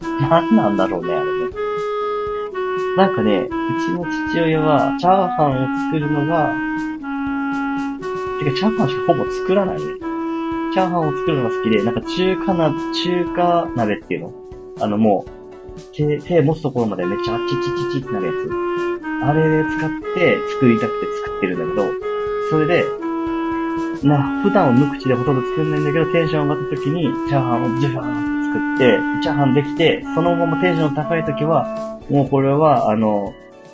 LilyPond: \new Staff \with { instrumentName = "clarinet" } { \time 4/4 \tempo 4 = 60 e'4 fis'8 gis'4 fis'4 e'8 | dis'8 cis'8 b8 cis'8 dis'4 cis'4 | fis'2 e'4 fis'4 | e'2 fis'2~ |
fis'4 f'4 fis'8 f'8 dis'4 | gis'4. fis'8 gis'4 e'4 | cis'4 fis'2 e'4 | d'2 cis'4 a4 | }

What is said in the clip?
なんなんだろうね、あれね。なんかね、うちの父親は、チャーハンを作るのが、てか、チャーハンしかほぼ作らないね。チャーハンを作るのが好きで、なんか中華な、中華鍋っていうの？あのもう、手、手持つところまでめっちゃチチチチってなるやつ。あれで使って作りたくて作ってるんだけど、それで、な、普段は無口でほとんど作んないんだけど、テンション上がった時に、チャーハンをジュワーンって作って、チャーハンできて、そのままテンション高い時は、もうこれは、あの、